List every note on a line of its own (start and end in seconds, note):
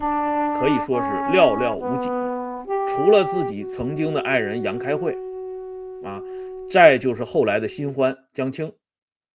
0.00 0.87 D4
0.87 1.76 C#4
1.77 2.65 B3
2.65 3.53 G4
3.53 7.94 F#4